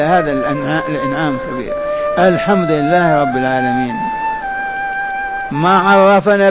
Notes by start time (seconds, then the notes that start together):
0.00 D#5
0.28 D5
0.53 C5
1.66 D5
2.21 E5
2.76 F5
3.31 G5
3.87 A5
4.41 G5
5.52 A5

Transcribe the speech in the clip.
هذا الأنعام الكبير. الحمد لله رب العالمين. ما عرفنا